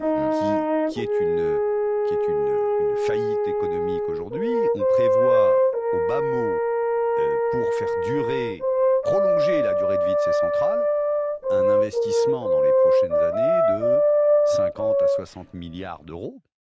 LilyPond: \new Staff \with { instrumentName = "horn" } { \time 4/4 \tempo 4 = 126 dis'2 gis'2~ | gis'1~ | gis'4 ais'4 c''2 | ais'1~ |
ais'2 c''4 d''4~ | d''1 | c''4 ais'4 c''4. d''8 | e''4 d''2 cis''4 | }